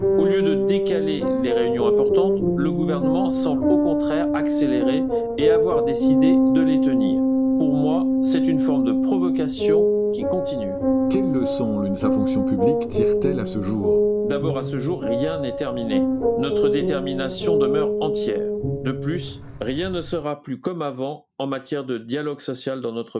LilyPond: \new Staff \with { instrumentName = "tuba" } { \time 4/4 \tempo 4 = 100 g2 c'8 ais8 gis8 g8 | f4 c'4 d'2 | c'8 ais8 a8 ais8 c'2~ | c'1 |
gis4 cis'4 c'4 cis'4 | c'4 ais8 gis8 fis4 gis4 | cis4 cis'4. c'8 ais8 gis8 | fis4 gis2 cis4 | }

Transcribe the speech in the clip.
Au lieu de décaler les réunions importantes, le gouvernement semble au contraire accélérer et avoir décidé de les tenir. Pour moi, c'est une forme de provocation qui continue. Quelle leçon l'UNSA Fonction publique tire-t-elle à ce jour? D'abord, à ce jour, rien n'est terminé. Notre détermination demeure entière. De plus, Rien ne sera plus comme avant en matière de dialogue social dans notre